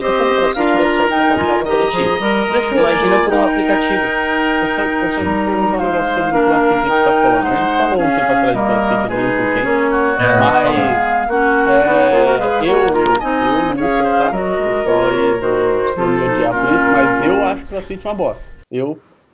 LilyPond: <<
  \new Staff \with { instrumentName = "flute" } { \time 4/4 \tempo 4 = 109 dis''4 f''8 ais''8 g''8 gis''8 ais''4~ | ais''4 gis''4 g''2~ | g''4. ais''4 f''4.~ | f''8 g''4 fis''4 f''4 dis''8~ |
dis''8 b'4 cis''4 dis''4 f''8~ | f''8 fis''2 f''8 fis''8 ais''8 | gis''4 f''4 dis''4 cis''4 | c''2 ais'2 | }
  \new Staff \with { instrumentName = "oboe" } { \time 4/4 c''4 ais'2 dis''4~ | dis''4 d''4 ais'2~ | ais'2~ ais'8 c''4 ais'8~ | ais'4. c''4 gis'4 ais'8~ |
ais'8 gis'4. fis'4. gis'8~ | gis'8 fis'4. gis'16 ais'16 b'8 cis''8 ais'8 | dis''4 cis''8 c''8 ais'2~ | ais'4 a'4 f'2 | }
  \new Staff \with { instrumentName = "clarinet" } { \time 4/4 g'4 f'4 dis'8 f'8 g'8 gis'8 | ais'4. f'8 dis'2~ | dis'2.~ dis'8 d'8~ | d'8 dis'2 cis'4 ais8~ |
ais8 dis'4 cis'4 b4.~ | b8 cis'4 dis'8 f'16 fis'16 gis'8 fis'8 f'8 | dis'4 gis'4 fis'4 f'4 | fis'4 f'8 dis'8 cis'2 | }
  \new Staff \with { instrumentName = "bassoon" } { \time 4/4 c'4 d'4 dis'4 dis8 f8 | g8 gis8 ais4 dis'2~ | dis'4. g4 gis4 ais8~ | ais8 dis4 gis4 cis'4 g8~ |
g8 gis4 ais4 b4 gis8~ | gis8 ais4 b8 ais8 gis8 ais4 | c'4 cis'4 fis8 gis8 ais4 | dis4 f4 ais,2 | }
>>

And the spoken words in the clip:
Eu tô falando CrossFit, mas serve para qualquer aula coletiva. Deixa eu, Imagina deixa por só, um aplicativo. Eu só, eu só perguntar um negócio sobre o CrossFit que você tá falando. A gente falou um tempo atrás de CrossFit, eu não lembro com quem. É, mas é, eu, eu, eu, Lucas, tá? O pessoal aí não precisa me odiar por isso, mas eu acho CrossFit uma bosta. Eu